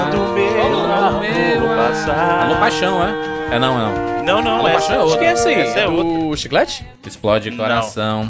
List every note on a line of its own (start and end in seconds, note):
0.00 1.29 A#3
0.00 1.26 F4
0.00 1.27 D5
0.00 1.27 A#5
1.26 3.38 D#3
1.26 3.80 D#4
1.26 4.65 A#4
1.26 3.81 G5
3.38 3.80 D#4
3.82 4.25 D4
3.82 4.25 F4
3.82 4.23 F5
4.23 4.66 D#4
4.23 4.45 D#4
4.23 5.07 G5
4.45 4.64 F4
4.64 5.08 D#3
4.64 4.86 G4
4.64 5.08 D#5
4.86 5.07 G#4
5.07 5.95 A#3
5.07 5.92 A#4
5.07 5.93 D5
5.07 5.93 F5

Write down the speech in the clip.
Quando o meu Quando o amor meu passar. Alô, paixão, é? É não, é não. Não, não, Alô, essa, paixão é Acho outra. que é essa aí. Essa é é do Chiclete? Explode coração.